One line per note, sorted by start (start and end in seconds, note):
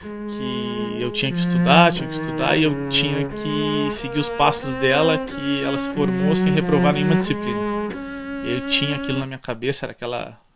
0.02 1.30 G#3
1.30 1.96 F3
1.99 2.64 D#3
2.64 3.30 C#3
3.31 3.96 G#3
3.96 4.61 A#3
4.61 5.27 C4
5.30 5.95 C#4
5.95 6.60 F#3
6.60 6.92 F3
6.92 7.24 F#3
7.24 7.90 G#3
7.93 9.24 C#4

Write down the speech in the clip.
que eu tinha que estudar, tinha que estudar e eu tinha que seguir os passos dela, que ela se formou sem reprovar nenhuma disciplina. E eu tinha aquilo na minha cabeça, era aquela